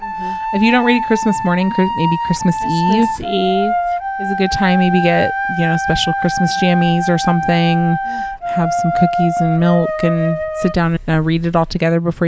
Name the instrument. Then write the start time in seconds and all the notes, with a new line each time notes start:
flute
0.00 A5
1.58 A#5
2.38 A5
3.22 F5
3.99 G5
8.40 F5
9.57 D#5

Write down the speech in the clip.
Mhm. If you don't read it Christmas morning, maybe Christmas, Eve Christmas Eve. is a good time. Maybe get, you know, special Christmas jammies or something. Yeah. Have some cookies and milk and sit down and uh, read it all together before